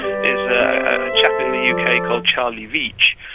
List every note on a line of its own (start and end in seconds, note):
0.00 0.56 G3
0.00 1.12 G4
0.00 0.56 B4
0.00 0.57 D5
0.57 0.86 C4
0.57 2.23 C5
0.57 1.67 E5
0.86 1.12 B3
1.12 1.39 A3
1.12 2.25 A4
1.39 1.66 G3
1.66 2.22 F3
1.66 2.23 D5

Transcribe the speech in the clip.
is a, a chap in the UK called Charlie Veitch,